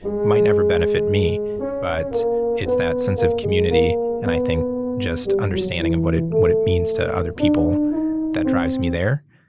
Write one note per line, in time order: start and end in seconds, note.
0.03 1.59 G#3
1.59 2.11 C#4
2.11 2.64 A#3
2.65 3.17 B3
3.17 3.43 A#3
3.43 3.69 G#3
3.70 4.23 A#3
4.23 5.25 B3
5.25 5.51 G3
5.52 5.79 F#3
5.79 6.30 E3
6.30 7.35 A3
7.39 7.91 D4
7.91 8.44 D#4
8.44 8.96 C4